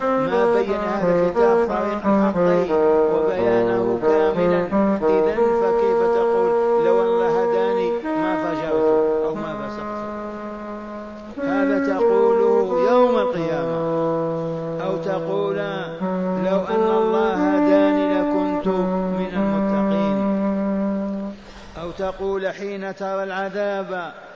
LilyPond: \new Staff \with { instrumentName = "bassoon" } { \time 4/4 \tempo 4 = 90 c'8 ais8 gis8 f8 ais8 gis8 g8 f8 | dis4 ais,4 dis8 f8 g8 dis8 | ais1 | dis'4 dis4 gis2~ |
gis4 cis'4 ais4 b4 | e1 | fis4 a4 d'2 | fis4 g2. | }